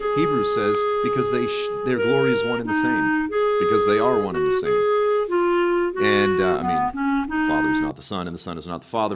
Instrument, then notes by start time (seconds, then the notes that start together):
clarinet
0.00 G#4
1.95 A#4
2.65 D#4
3.28 G#4
4.31 F#4
4.62 G#4
5.28 F4
5.93 F#4
6.58 B3
6.93 C#4
7.27 D#4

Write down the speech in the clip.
Hebrews says because they sh- their glory is one and the same, because they are one and the same. And uh, I mean, the Father is not the Son, and the Son is not the Father.